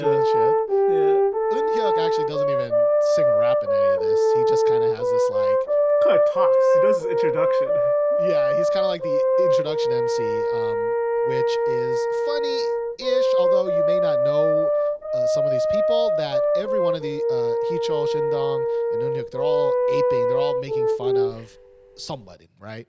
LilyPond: \new Staff \with { instrumentName = "horn" } { \time 4/4 \tempo 4 = 90 a'4 g'4 a'4. cis''8 | d''4. cis''8 a'4. b'8 | c''8 d''4 c''4 ais'8 c''8 d''8~ | d''4. c''4 ais'4.~ |
ais'2.~ ais'8 c''8~ | c''8 d''2 dis''4.~ | dis''8 d''8 c''8 ais'2~ ais'8~ | ais'4 b'2 a'8 g'8 | }